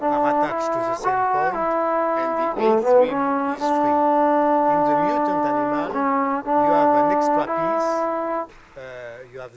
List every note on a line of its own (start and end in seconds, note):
0.00 0.49 D4
0.49 1.00 E4
1.04 1.53 F#4
1.53 2.56 E4
2.57 2.82 A3
2.82 3.07 B3
3.08 3.59 C#4
3.59 5.90 D4
5.93 6.44 C#4
6.44 7.46 D4
7.46 8.48 E4